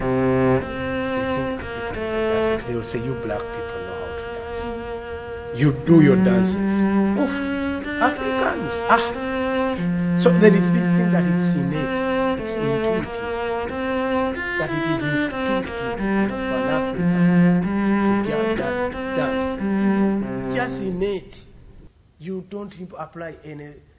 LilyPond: \new Staff \with { instrumentName = "cello" } { \time 4/4 \tempo 4 = 92 c4 c'4. ais8 a4 | ais1~ | ais4 fis4 g4 cis'4 | d'8 c'8 ais4 c'4 f4~ |
f2 c'4 a4 | ais4 c'4 f'8 e'8 d'8 c'8 | ais8 g8 c'4 f4 g4 | a8 b8 c'4 g4 c4 | }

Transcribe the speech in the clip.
Yes. They think Africans are dancers. They will say, You black people know how to dance. Mm. You do your dances. Oh, Africans. Ah. So there is this thing that it's innate, it's intuitive that it is instinctive, you know, for an African to ja- da- dance. Mm-hmm. Just innate. You don't apply any